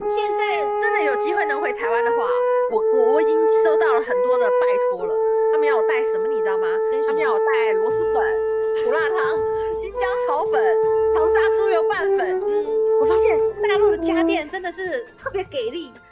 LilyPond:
\new Staff \with { instrumentName = "horn" } { \time 4/4 \tempo 4 = 133 gis'1 | ais'4 b'4 a'2~ | a'4 b'2 a'4~ | a'1~ |
a'1~ | a'2 b'4 a'4~ | a'2~ a'8 g'8 fis'8 gis'8 | a'2 gis'4 e'4 | }